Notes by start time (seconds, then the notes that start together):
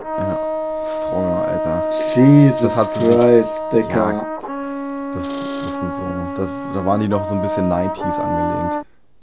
0.00 D#4
4.46 C#4
7.09 D#4
7.99 D4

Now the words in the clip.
Ja. Stronger, Alter. Jesus hat Christ, Dicker. Ja. Das, das sind so. Da, da waren die noch so ein bisschen 90s angelegt.